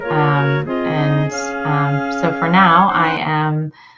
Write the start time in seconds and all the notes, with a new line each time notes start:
0.00 A#3 F4 A#4 C#5
0.33 F#4
0.65 C4 F4 G#4 D#5
0.94 D#4
1.28 C#4 F5
2.54 C#5
2.88 D#4 C5 F#5